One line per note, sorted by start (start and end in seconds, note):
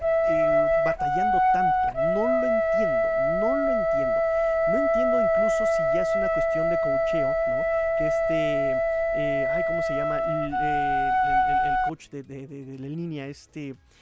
0.00 0.95 E5
0.96 1.91 F#5
1.94 10.49 E5
10.49 11.90 F#5